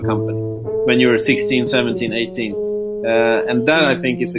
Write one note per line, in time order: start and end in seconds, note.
0.00 0.63 A2
0.64 1.24 A3
1.24 1.86 G#3
1.87 2.49 F#3
2.49 3.11 G#3
3.11 3.73 A3
3.73 4.36 F3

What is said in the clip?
company when you're 16, 17, 18. Uh, and that I think is a